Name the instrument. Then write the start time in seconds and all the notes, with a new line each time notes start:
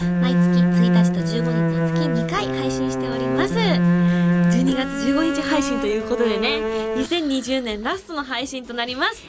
cello
0.00 F3
1.17 E3
2.36 C3
3.49 F3
4.71 C#4
5.88 A3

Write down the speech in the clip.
毎月1日と15日の月2回配信しております。12月15日配信ということでね、2020年ラストの配信となります。